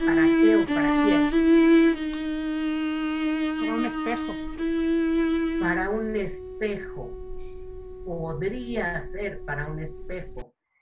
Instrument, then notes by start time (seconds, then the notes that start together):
viola
0.00 E4
0.67 D4
1.32 E4
1.95 D#4
4.58 E4
5.86 F#4